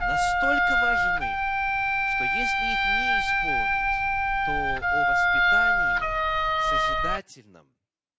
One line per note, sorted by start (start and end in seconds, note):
0.00 1.19 F5
1.19 4.79 G5
4.81 6.01 F5
6.01 7.18 D#5